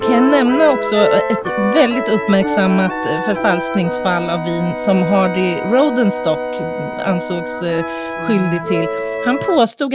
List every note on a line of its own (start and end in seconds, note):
0.00 0.48 A3
0.00 0.46 C4
0.00 0.48 E4
0.00 0.46 A4
0.47 0.95 G#3
0.47 0.95 E4
0.47 0.96 B4
0.47 1.43 E5
0.95 1.43 A3
0.95 1.43 A4
0.95 1.45 C5
1.43 1.88 B3
1.43 1.91 F#4
1.43 1.91 B4
1.43 1.90 D5
1.88 2.36 C#4
1.88 2.39 E4
1.88 2.87 A4
1.88 2.38 E5
2.40 2.87 D4
2.40 2.63 D4
2.40 2.65 F#5
2.63 2.87 E4
2.63 2.89 G5
2.87 3.35 D#4
2.87 3.34 F#4
2.87 8.63 B4
2.87 3.35 A5
3.34 3.82 E4
3.34 3.85 E4
3.34 3.83 G5
3.82 7.70 B3
3.82 7.66 D#4
3.82 7.67 F#5
7.67 9.59 E4
7.67 8.16 E4
7.67 8.64 G#5
8.16 8.62 E3
8.62 9.58 A3
8.62 9.60 C#5
8.62 9.60 E5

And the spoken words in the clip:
kan jag nämna också ett väldigt uppmärksammat eh, förfalskningsfall av vin som Hardy Rodenstock ansågs eh, skyldig till. Han påstod